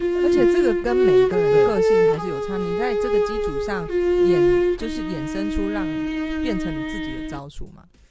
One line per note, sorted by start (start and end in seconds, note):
0.00 0.85 F4
0.86 1.29 F#4
1.30 1.73 G#4
1.73 2.17 A4
2.17 3.89 G#4
3.89 4.76 F4
4.80 7.39 D#4